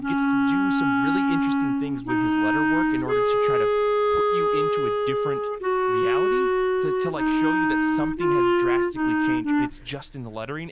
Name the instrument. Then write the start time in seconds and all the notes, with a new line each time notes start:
clarinet
0.00 C#4
2.04 D#4
3.05 G#4
5.60 F#4
7.14 D#4
8.16 F4
8.92 D#4
9.42 D4